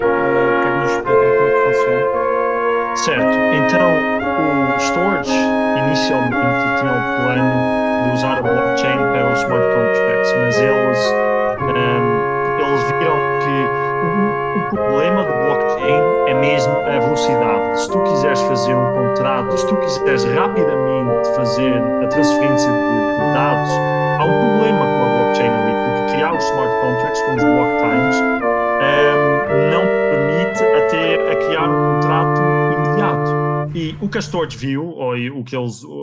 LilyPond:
<<
  \new Staff \with { instrumentName = "trumpet" } { \time 4/4 \tempo 4 = 57 ais'4 c''4 cis''4 dis''4 | f''4 gis''4 f''8 fis''8 gis''4 | fis''8 f''8 dis''2 cis''4~ | cis''2 dis''4 f''4~ |
f''4 ais''2.~ | ais''4 a''2 g''4~ | g''4 a''4 f''4 d''4 | e''2 d''2 | }
  \new Staff \with { instrumentName = "horn" } { \time 4/4 f'4 c''4. ais'8 gis'4~ | gis'1 | cis''2 c''4 gis'4~ | gis'2 c''8 ais'8 c''4 |
ais'4 d''4. c''8 ais'8 c''8 | d''2~ d''8 c''8 ais'4~ | ais'4 a'2 d''4~ | d''4 cis''4 a'2 | }
  \new Staff \with { instrumentName = "trombone" } { \time 4/4 cis'4 f'2 dis'4 | cis'4 dis'4 cis'4 dis'4 | cis'4 ais'4 gis'8 fis'8 f'4~ | f'2 gis'8 fis'8 f'8 dis'8 |
d'4 f'4 g'2~ | g'2 fis'4 d'4~ | d'4 e'4 d'8 e'8 f'4 | ais'4 a'8 g'8 f'2 | }
  \new Staff \with { instrumentName = "tuba" } { \time 4/4 ais4 a4 ais4 c'4 | cis'4 c'4 cis'4 c'4 | ais8 gis8 fis4 gis4 cis4~ | cis2 gis4 a4 |
ais4 g4. fis8 g8 a8 | ais8 c'8 d'4 d4 g4~ | g4 cis'4 d'8 c'8 ais8 a8 | g4 a4 d2 | }
>>